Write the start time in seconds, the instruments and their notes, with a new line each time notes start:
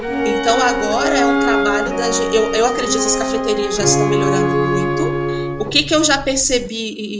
0.00 double bass A#3, saxophone C#4, viola A#4, oboe F#5
0.49 double bass C4
0.94 double bass C#4, viola G#4, oboe F5
1.84 double bass F#3, viola A#4, oboe D#5
2.82 double bass G#3, saxophone C4, viola G#4
3.75 double bass C#3, saxophone F4
3.81 oboe C#5